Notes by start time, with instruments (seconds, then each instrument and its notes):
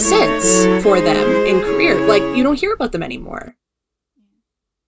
0.00 cello A3, viola E4, violin C#5
0.22 viola D#4
0.41 cello F#3, viola E4, violin A4
0.82 cello G#3, viola D#4, violin G#4 C5
1.23 viola E4
1.41 viola F#4
1.65 cello C#3, viola E4, violin C#5